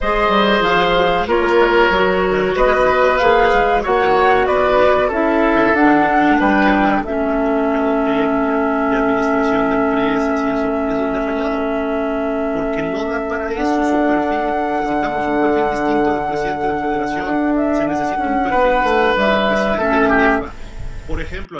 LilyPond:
<<
  \new Staff \with { instrumentName = "flute" } { \time 4/4 \tempo 4 = 94 dis''4 f''4 cis''2 | dis''4 f''4 fis''4 d''4 | e''4 fis''4 g''4 e''4~ | e''1~ |
e''1~ | e''4~ e''16 fis''2~ fis''8.~ | fis''2.~ fis''8 e''8 | fis''2 e''2 | }
  \new Staff \with { instrumentName = "oboe" } { \time 4/4 c''2 ais'2 | b'2 cis''4 b'4 | a'2 b'4 a'4~ | a'1~ |
a'1~ | a'1~ | a'1~ | a'4 b'2 a'8 g'8 | }
  \new Staff \with { instrumentName = "clarinet" } { \time 4/4 gis'2 f'4 fis'4~ | fis'4 gis'4 fis'2 | e'4 d'2 cis'4~ | cis'1~ |
cis'1~ | cis'4~ cis'16 d'2~ d'8.~ | d'1~ | d'2. cis'4 | }
  \new Staff \with { instrumentName = "bassoon" } { \time 4/4 gis8 g8 f4 ais4 fis4 | b4 ais8 gis8 ais4 b4 | cis'4 d'4 g4 a4~ | a1~ |
a1~ | a4~ a16 d'2 d8.~ | d2. d'4~ | d'8 cis'8 b8 a8 g4 a4 | }
>>